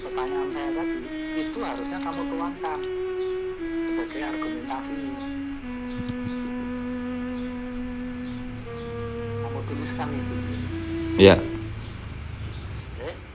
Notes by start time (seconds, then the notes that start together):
0.00 F#4
0.50 E4
1.04 D#4
1.53 C#4
2.56 F#4
3.58 E4
4.09 D#4
4.61 C#4
5.61 B3
8.65 A#3
9.69 B3
10.69 E4